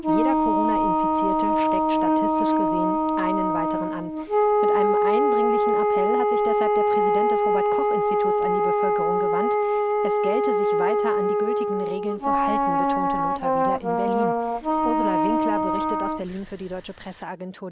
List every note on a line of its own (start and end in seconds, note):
0.00 4.26 D#4
4.26 12.17 G#4
12.17 13.38 C#4
13.38 13.79 C4
13.79 14.60 A#3
14.61 16.23 D#4